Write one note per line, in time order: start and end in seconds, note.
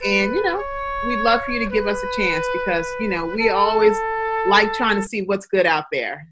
0.00 0.57 B4
0.57 1.70 C#5
1.70 3.38 B4
3.38 5.07 A4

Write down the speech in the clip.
And you know, we'd love for you to give us a chance because you know we always like trying to see what's good out there.